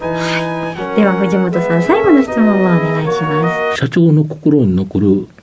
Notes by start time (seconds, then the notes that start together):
0.00 E3 D#4 B4 G#5
0.75 F#3 C#4 A#4 F#5
1.49 G#3 B3 G#4 E5
1.89 A#3 C#4
2.25 B3 D#4 F#4 D#5
2.66 E4 G#4
3.02 A#3 F#4 A#4 C#5
3.42 D#5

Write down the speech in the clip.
はい。では藤本さん最後の質問をお願いします。社長の心に残る